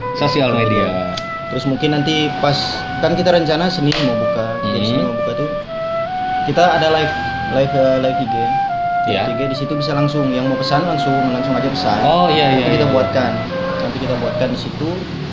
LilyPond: \new Staff \with { instrumentName = "flute" } { \time 4/4 \tempo 4 = 138 b'4 d''4 e''2 | fis''1~ | fis''4 d''4 cis''4 d''4~ | d''4 e''4 fis''4 g''4~ |
g''4. f''8 e''8 f''8 g''4 | f''4 e''4 d''2 | c''4 f''4 e''4 fis''4 | g''4 e''2 c''4 | }